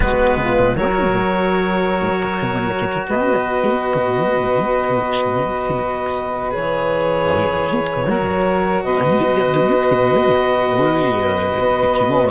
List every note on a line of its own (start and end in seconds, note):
0.00 0.75 G#3
0.00 0.75 B3
0.00 0.39 F#4
0.00 0.76 B4
0.39 0.77 F4
0.75 3.06 F#3
0.75 6.50 F#4
0.75 3.07 A#4
0.75 3.06 C#5
3.07 6.56 B2
3.07 8.07 B4
3.07 6.53 D#5
6.50 8.08 E3
6.50 8.04 G#4
6.50 8.83 C#5
8.08 8.83 F#3
8.08 12.29 F#4
8.08 8.83 A#4
8.83 11.52 B2
8.83 12.29 B4
8.83 12.29 D#5
11.58 12.29 B3